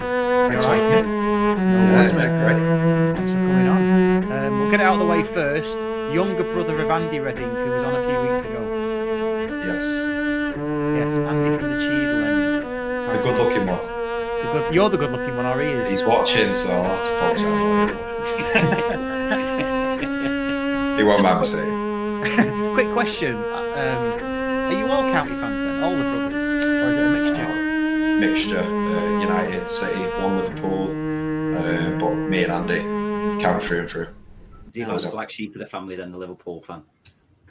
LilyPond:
\new Staff \with { instrumentName = "cello" } { \time 4/4 \tempo 4 = 57 b8 a8 gis8 fis8 e4 fis4 | gis4 a2 b4 | a4 d'4 d4 d'4 | b4 ais4 b2 |
ais8 gis8 ais4 c'4 cis'4 | gis2 ais4 c'4 | cis'4 d'4 dis'4 gis4 | ais4 dis2 gis4 | }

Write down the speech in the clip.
Thanks all for having me. No yeah, worries, mate. great. Thanks for coming on. Um, we'll get it out of the way first. Younger brother of Andy Reding, who was on a few weeks ago. Yes, Yes, Andy from the Cheadle end. the apparently. good-looking one. The good. You're the good-looking one, or he is. He's watching, so I'll have to apologise later, but he won't mind me saying. Quick question: um, Are you all county fans then? All the brothers, or is it a mixture? Uh, mixture. Uh, United, City, one Liverpool, uh, but me and Andy count through and through. Is he like the black sheep of the family then, the Liverpool fan?